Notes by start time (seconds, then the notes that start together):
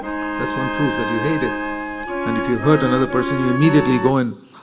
0.00 G#3 D#4 C5 G#5
2.04 C#4 F4 C#5
2.57 C4 D#4 D#5
3.06 C#4 F4 C#5
3.60 F#3 F#4 A5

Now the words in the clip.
That's one proof that you hate it. And if you hurt another person, you immediately go and